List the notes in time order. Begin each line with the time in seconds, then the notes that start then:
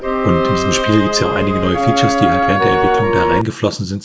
0.00 C4 G4 C5 D#5
0.85 G#3 G#4
1.71 C#4 C#5 F5
2.56 A#3 F#4 F#5
3.02 F4 A#5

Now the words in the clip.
Und in diesem Spiel gibt es ja auch einige neue Features, die halt während der Entwicklung da reingeflossen sind.